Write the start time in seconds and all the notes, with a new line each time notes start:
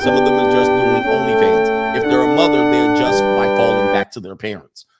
0.00 B3 D4 G4 G5
1.00 A3 C#4 A4
2.02 D4 F#5
3.04 G3 B4 G5